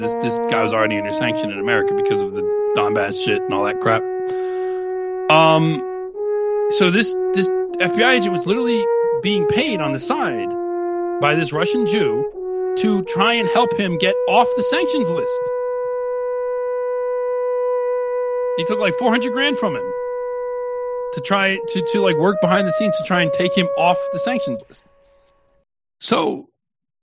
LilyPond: \new Staff \with { instrumentName = "horn" } { \time 4/4 \tempo 4 = 78 ais4 dis'4 g'4 gis'4 | fis'1 | gis'4 fis'4 f'4 ais'4 | gis'8 dis'8 f'2 gis'4 |
fis'4 ais'4 b'2~ | b'1~ | b'1 | ais'4 dis''4 cis''2 | }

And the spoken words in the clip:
This this guy was already under sanction in America because of the Donbass shit and all that crap. Um, so this this FBI agent was literally being paid on the side by this Russian Jew to try and help him get off the sanctions list. He took like 400 grand from him to try to to like work behind the scenes to try and take him off the sanctions list. So